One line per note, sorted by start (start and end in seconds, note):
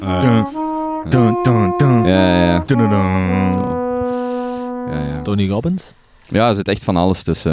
0.00 0.51 C#4
0.51 1.04 D#4
1.08 2.10 F4
2.10 2.63 D#4
2.67 3.21 C#4
3.21 5.35 B3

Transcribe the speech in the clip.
Ah, Dun, dun, dun, dun. Ja, ja, ja. Dun, dun, dun. Zo. Ja, ja. Tony Robbins. Ja, er zit echt van alles tussen.